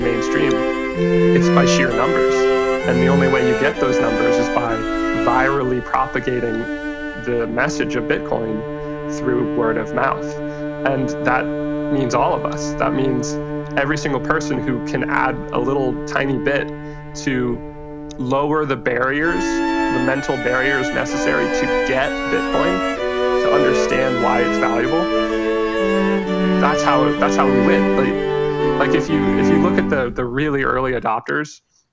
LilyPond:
<<
  \new Staff \with { instrumentName = "violin" } { \time 4/4 \tempo 4 = 64 c''4. d''8 e''4 fis''4 | g''4 e''4 fis''2~ | fis''1~ | fis''1~ |
fis''1~ | fis''8 a''4 fis''4 g''4 fis''8 | e''8 d''4 e''4 d''8 cis''4 | d''4 b'4 a'4 g'4 | }
  \new Staff \with { instrumentName = "violin" } { \time 4/4 g'4 a'8 b'8 c''2 | b'4 a'2.~ | a'1~ | a'1~ |
a'1~ | a'2~ a'8 b'4 cis''8~ | cis''8 b'2 a'4.~ | a'4 g'4. fis'8 d'4 | }
  \new Staff \with { instrumentName = "viola" } { \time 4/4 e'4 f'4 g'4 a'4 | d'4 e'4 d'2~ | d'1~ | d'1~ |
d'1~ | d'8 e'4 d'2 cis'8~ | cis'8 fis'4 e'2~ e'8 | d'2~ d'8 c'8 b4 | }
  \new Staff \with { instrumentName = "cello" } { \time 4/4 c'4 f4 c'4 f,8 a8 | b4 cis'4 d'2 | d1~ | d1~ |
d1~ | d8 cis'4 d'4 b4 ais8~ | ais8 b8 a8 gis4 a4 g8 | fis8 d8 g4 d4 g,4 | }
>>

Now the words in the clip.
mainstream? It's by sheer numbers. And the only way you get those numbers is by virally propagating the message of Bitcoin through word of mouth. And that means all of us. That means every single person who can add a little tiny bit to lower the barriers, the mental barriers necessary to get Bitcoin, to understand why it's valuable. That's how that's how we win. Like like if you if you look at the the really early adopters,